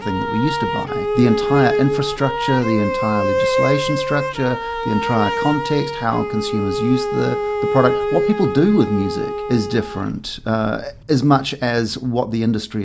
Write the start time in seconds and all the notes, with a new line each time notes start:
0.00 A#4
0.87 G#4
2.19 A#4
2.62 C5
4.34 A#4
6.11 G#4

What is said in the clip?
thing that we used to buy. The entire infrastructure, the entire legislation structure, the entire context, how consumers use the, the product, what people do with music is different uh, as much as what the industry